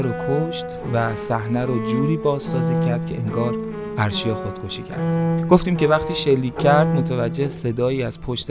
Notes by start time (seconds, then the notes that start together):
0.00 B3
0.85 G#3
1.65 A3
2.46 E3
3.30 A3
3.71 G#3
4.11 F#3
4.95 E3
5.75 D#3
6.61 E3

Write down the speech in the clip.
رو کشت و صحنه رو جوری بازسازی کرد که انگار ارشیا خودکشی کرده. گفتیم که وقتی شلیک کرد متوجه صدایی از پشت